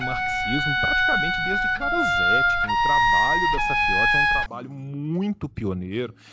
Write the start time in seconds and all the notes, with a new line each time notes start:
0.00 F#5
1.80 F5
2.67 A#5
3.57 G#5